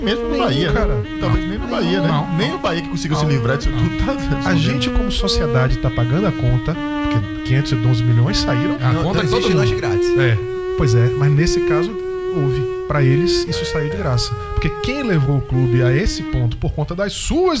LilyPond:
\new Staff \with { instrumentName = "viola" } { \time 4/4 \tempo 4 = 116 ais4 gis4 dis'4 cis'4~ | cis'2 ais4 dis'4 | cis'4 b4 ais4 dis'4~ | dis'4 d'4 dis'2 |
d'4 dis'8 fis'4. f'4 | fis'2 f'4 fis'4~ | fis'4 f'4 ais'4 gis'4~ | gis'2 f'4 dis'4 | }